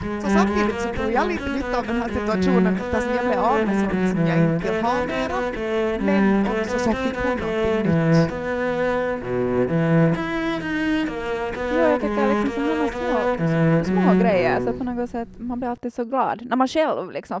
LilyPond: \new Staff \with { instrumentName = "cello" } { \time 4/4 \tempo 4 = 130 gis8 g8 gis8 ais8 c'8 gis8 cis'8 b8 | ais8 gis8 fis4 b4. a8 | g8 fis8 e4 a8 b8 c'8 b8 | a4 g4 a8 b8 c'8 b8 |
a4 e4 b2 | b,4 e4 e'4 dis'4 | ais4 b4 gis4 ais4 | b4 e4 fis4 b,4 | }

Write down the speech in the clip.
Så samtidigt så drog jag lite nytta av den här situationen eftersom jag blev av med sånt som jag inte vill ha mera. Men också så fick hon någonting nytt. Ja, jag tycker liksom sådana små, små grejer, så på något sätt, man blir alltid så glad när man själv liksom